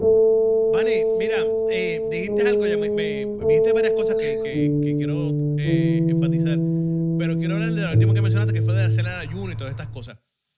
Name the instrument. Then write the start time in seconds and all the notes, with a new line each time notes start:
tuba
0.00 A3
2.26 G#3
3.40 A3
4.52 D3
5.64 E3
7.92 A2